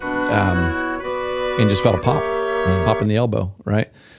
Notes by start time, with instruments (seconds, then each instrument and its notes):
0.00 bassoon B2, clarinet D4, oboe F#4, flute B4
0.52 clarinet E4, flute C#5
0.99 bassoon B3, clarinet F#4, oboe B4, flute D5
2.01 bassoon A#3, clarinet G4, oboe C#5, flute E5